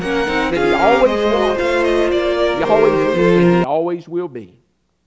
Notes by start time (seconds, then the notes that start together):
0.00 A#3 C#4 A#4 F#5
0.26 C4 D#4
0.53 C#4 F4 G#4 F5
0.79 G4 A#4
1.03 G#3 G#4 C5 D#5
1.33 F#4
1.55 F4 F5
1.61 A3
1.83 D#5
2.11 A#3 D5
2.34 A#4
2.62 D#3 G4 C5
3.13 F3 F4 A4
3.41 A#4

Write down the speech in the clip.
that he always was, he always is, and he always will be.